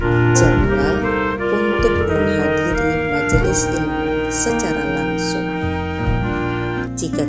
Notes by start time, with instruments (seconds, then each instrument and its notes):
0.00 double bass A#2, clarinet D4 F4, trumpet A#4
0.67 double bass A#3, clarinet D#4 G4
1.01 clarinet A4, trumpet C5
1.36 clarinet F4 A#4, trumpet D5
1.74 double bass G#3
2.06 double bass G3, clarinet D#4, trumpet D#5
2.41 double bass D#3
2.73 double bass A#3, trumpet F5
3.10 clarinet D4
3.42 double bass D#3, clarinet D#4, trumpet G5
5.53 double bass D#4
6.20 double bass D4, clarinet F4